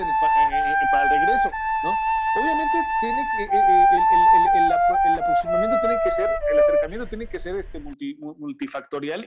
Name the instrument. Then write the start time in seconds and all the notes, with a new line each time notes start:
flute
0.00 A5
0.51 G5
1.51 A5
3.48 G5
3.96 A5
4.45 G5
4.69 F5
4.92 G5
5.19 F5
5.44 E5
6.40 D5